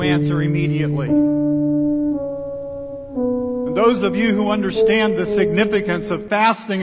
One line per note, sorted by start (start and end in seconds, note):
0.00 1.05 D3
1.07 2.11 D4
2.11 3.15 C#4
3.15 4.73 B3
4.74 5.24 A3
5.24 6.28 G#3